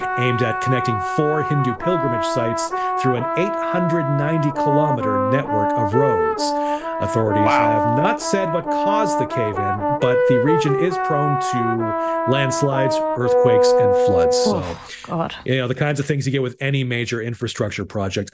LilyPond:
\new Staff \with { instrumentName = "trombone" } { \time 4/4 \tempo 4 = 132 fis'1 | e'2 fis'4 e'4~ | e'2 d'4 c'4 | d'4 a'4 d'4 e'4 |
d'2 e'4 d'4~ | d'8 e'8 fis'8 d'8 b'4 a'8 g'8 | fis'2 e'2 | dis'4 b2. | }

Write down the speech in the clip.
aimed at connecting four Hindu pilgrimage sites through an 890 kilometer network of roads. Authorities wow. have not said what caused the cave in, but the region is prone to landslides, earthquakes, and floods. So, oh, God. you know, the kinds of things you get with any major infrastructure project.